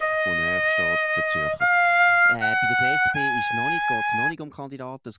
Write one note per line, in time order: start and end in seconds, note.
0.00 1.58 D#5
1.59 2.38 F5
2.40 3.14 F#5
3.14 4.32 G#5